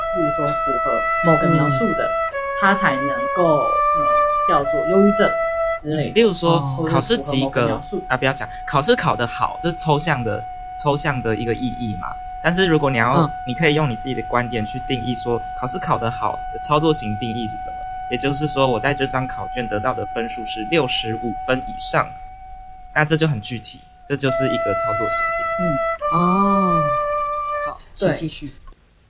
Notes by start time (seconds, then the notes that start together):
0.00 E5
2.32 C#5
3.44 D5
4.63 E5
5.80 F#5
24.25 E5
26.00 D5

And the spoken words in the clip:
例如说，符合某个描述的，嗯、它才能够呃叫做忧郁症之类的。例如说，哦、考试及格啊，不要讲考试考得好，这是抽象的抽象的一个意义嘛。但是如果你要，嗯、你可以用你自己的观点去定义说，考试考得好的操作型定义是什么？也就是说，我在这张考卷得到的分数是六十五分以上，那这就很具体，这就是一个操作型定义。嗯，哦，好，请继续。